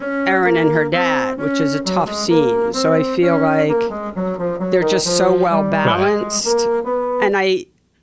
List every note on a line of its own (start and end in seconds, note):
0.00 0.44 C#4
0.44 0.90 A#3
0.92 1.37 C4
1.37 1.83 C#4
1.85 2.05 F#3
2.05 2.28 G#3
2.28 2.73 A#3
2.73 3.18 C4
3.21 3.67 C#4
3.68 3.89 A#3
3.89 4.12 G#3
4.15 4.38 F#3
4.38 4.59 F3
4.59 4.79 F#3
4.79 5.02 D#3
5.04 5.49 F3
5.49 5.95 G3
5.95 6.41 G#3
6.44 6.83 A#3
6.83 7.29 B3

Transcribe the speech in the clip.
Erin and her dad which is a tough scene so I feel like they're just so well balanced right. and I